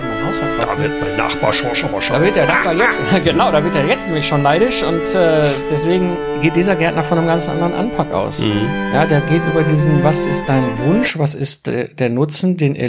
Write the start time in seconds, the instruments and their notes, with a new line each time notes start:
0.00 cello C#4, viola E4, violin A4 E5
0.64 cello D4, viola D4, violin F#5
1.30 cello C#4
1.96 cello B3, violin B4 G5
2.59 cello A3, violin F#4 F#5
3.25 cello G3, violin B4 E5
3.90 viola C#4, violin A4
3.96 cello A3
5.86 cello D3, viola D4, violin F#5
8.48 cello G3, violin B4 G5
9.12 cello E3, viola G4, violin C5
9.77 cello F3, viola F4, violin A5
10.11 cello G3
10.43 cello A3, viola C4
10.77 cello A#3, viola D4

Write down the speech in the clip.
will mein Haus verkaufen. Da wird mein Nachbar schon aber schon. Da wird der Nachbar jetzt, genau, da wird er jetzt nämlich schon neidisch und äh, deswegen geht dieser Gärtner von einem ganz anderen Anpack aus. Mhm. Ja, der geht über diesen, was ist dein Wunsch, was ist der, Nutzen, den er